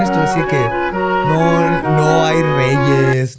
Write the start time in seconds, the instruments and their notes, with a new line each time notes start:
0.00 bassoon F#3, clarinet C#4, oboe A#4, flute F#5
0.29 clarinet F#4
0.35 oboe B4, flute G#5
0.44 bassoon C#3, oboe C#5
0.69 clarinet F4, oboe B4
0.91 bassoon F#3, clarinet F#4, oboe A#4, flute A#5
1.26 oboe B4
1.35 bassoon C#4, clarinet F4, oboe C#5, flute G#5
1.60 oboe B4
1.80 bassoon D#4, clarinet F#4, oboe A#4, flute F#5
2.03 bassoon C#4
2.27 bassoon B3, oboe D#5, flute G#5
2.72 bassoon C#4, clarinet F4, oboe C#5
2.97 oboe G#4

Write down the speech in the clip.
esto es así que no, no hay reyes,